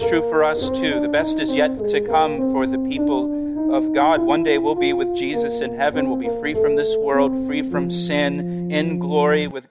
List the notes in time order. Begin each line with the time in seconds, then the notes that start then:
0.00 A#3
0.61 C4
0.91 D4
1.19 D#4
1.48 C4
1.77 G#3
2.08 A#3
2.37 C4
2.96 D4
3.55 D#4
4.16 E4
4.75 F4
5.32 A#3
5.94 C4
6.23 A#3
6.53 A3
7.13 C4
7.70 F3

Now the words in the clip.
true for us too. The best is yet to come for the people of God. One day we'll be with Jesus in heaven. We'll be free from this world, free from sin, in glory with